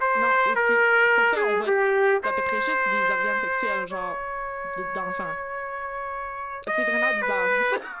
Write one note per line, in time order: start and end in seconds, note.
0.00 0.55 C5
0.55 1.36 A#4
1.36 1.64 G#4
1.66 2.21 G4
2.23 3.89 C5
3.89 6.66 C#5
6.66 7.21 D#5
7.21 7.77 B4